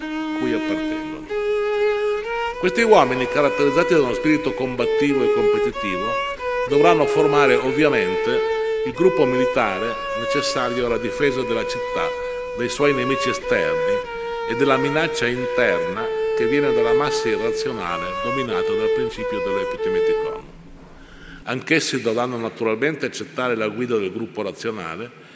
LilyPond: \new Staff \with { instrumentName = "violin" } { \time 4/4 \tempo 4 = 94 dis'2 gis'4. ais'8 | b'2.~ b'8 a'8 | gis'4 cis''4 b'8 a'8 gis'4 | a'2 b'4 cis''4~ |
cis''4 b'2. | cis''4 b'4 ais'2 | b'4 a'2. | cis''4 a'4 b'4 a'4 | }